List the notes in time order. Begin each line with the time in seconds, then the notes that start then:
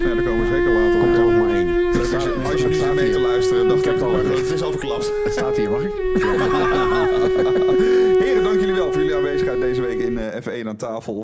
0.00 F4
2.43 F#4
4.80 G#4
5.98 F#4